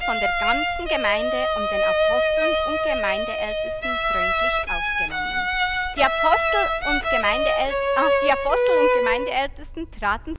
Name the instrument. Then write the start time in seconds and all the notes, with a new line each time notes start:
violin
0.00 F5
0.85 D#5
3.81 E5
4.66 G#5
5.10 F#5
5.96 E5
6.81 F#5
7.03 E5
7.22 D#5
7.69 C#5
8.49 B4